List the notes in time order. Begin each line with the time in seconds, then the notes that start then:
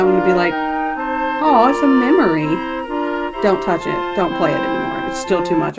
0.00 D4 F4 A#4 F5
0.48 D#4 G5
0.94 C4 C5 A5
1.41 A#3 F4 D5 A#5
2.39 C4 E4 C5
2.83 D4 F4 A#4
3.32 E4 G4 C5
3.78 F4 A5
3.85 F4
4.26 C4 E4 G5
5.22 F3 F4 A5
5.48 E4